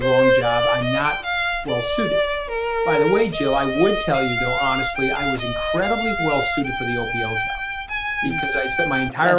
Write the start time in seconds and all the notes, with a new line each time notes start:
0.01 C5
0.41 D5
0.82 D#5
1.03 G5
1.23 F5
1.67 D5
2.47 A#4
3.32 D#5
4.13 F5
4.95 G5
5.16 F5
5.39 D#5
5.81 F5
6.63 G5
7.88 G#5
8.30 G5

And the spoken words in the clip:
wrong job. I'm not well suited. By the way, Jill, I would tell you, though, honestly, I was incredibly well suited for the OPL job. Mm. because I spent my entire